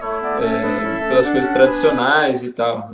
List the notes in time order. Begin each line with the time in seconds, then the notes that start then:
0.00 A3 E4 C#5
0.21 B3 D5
0.39 C#4 A4 E5
0.60 B3 D4
0.81 C#4 E4
0.99 A3 C#4
1.21 D4 F#5
1.41 C#4
1.63 B3 B4 G#5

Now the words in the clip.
é, pelas coisas tradicionais e tal.